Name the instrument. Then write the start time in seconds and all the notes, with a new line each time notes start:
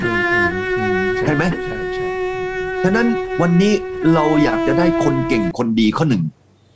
cello
0.02 F4
0.50 F#4
1.27 F4
1.53 F#4
4.01 E4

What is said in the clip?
อเอออืมใช่ไหมใช่ใช่ฉะนั้นวันนี้เราอยากจะได้คนเก่งคนดีข้อหนึ่ง